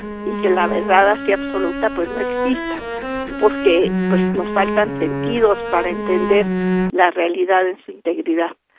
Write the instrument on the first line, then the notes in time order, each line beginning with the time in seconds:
cello
0.00 G#3
1.00 C#4
2.04 B3
2.53 E4
2.78 A#3
3.01 C4
3.29 C#4
3.83 F#3
4.35 G#3
4.84 C#3
5.37 A#3
5.88 G#3
6.40 F#3